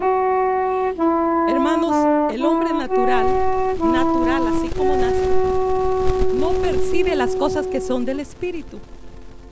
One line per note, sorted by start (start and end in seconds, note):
0.00 0.93 F#4
0.95 1.85 E4
1.85 2.32 D4
2.36 2.83 E4
2.86 3.76 F#4
3.76 4.69 E4
4.69 8.19 F#4